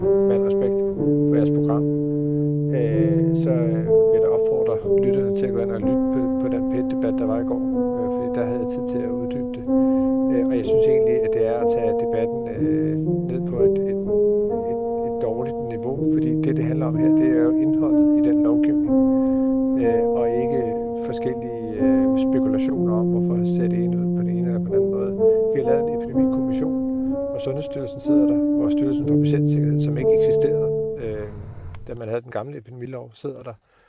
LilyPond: \new Staff \with { instrumentName = "tuba" } { \time 4/4 \tempo 4 = 62 g4 d2 e4 | a4 g4 c'2 | b2 c'4 a4 | ais4 dis8 f8 g8 gis8 ais4~ |
ais8 dis4 dis'4 d'4 c'8~ | c'8 ais2 c'4 f8~ | f4. g8 a8 ais8 c'4 | cis'4 d'4 d4 a4 | }